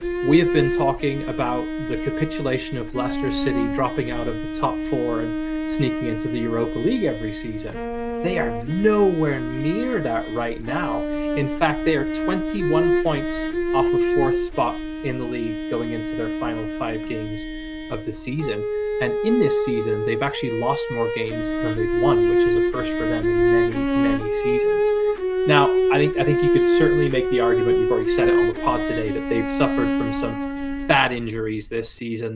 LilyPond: \new Staff \with { instrumentName = "viola" } { \time 4/4 \tempo 4 = 62 f'4 dis'2 cis'4 | dis'1 | ais4 dis'2 d'4 | dis'4 f'8 dis'8 f'4 dis'4~ |
dis'2. gis'4~ | gis'4 ais'4 dis'8 f'4 dis'8 | f'8 cis'8 gis'4 fis'4 f'4 | fis'4 f'8 dis'8 cis'2 | }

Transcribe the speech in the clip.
we have been talking about the capitulation of Leicester City dropping out of the top four and sneaking into the Europa League every season. They are nowhere near that right now. In fact, they are 21 points off of fourth spot in the league going into their final five games of the season. And in this season, they've actually lost more games than they've won, which is a first for them in many, many seasons. Now, I think I think you could certainly make the argument. You've already said it on the pod today that they've suffered from some bad injuries this season.